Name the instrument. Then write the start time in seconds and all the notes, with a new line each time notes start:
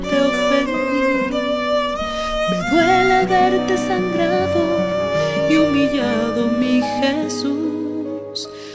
violin
0.03 D5
0.65 C5
1.31 D5
1.95 D#5
2.60 F5
3.28 D5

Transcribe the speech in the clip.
te ofendí. Me duele verte sangrado y humillado, mi Jesús,